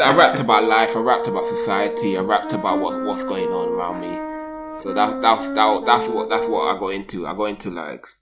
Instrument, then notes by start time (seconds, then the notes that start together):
bassoon
0.00 C4
0.46 A#3
2.42 D#4
2.67 D4
2.87 C4
3.35 A#3
3.87 D#4
4.84 C4
5.32 C#4
5.80 A3
6.27 A#3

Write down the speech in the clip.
I rapped about life. I rapped about society. I rapped about what what's going on around me. So that that's that, that's what that's what I got into. I got into like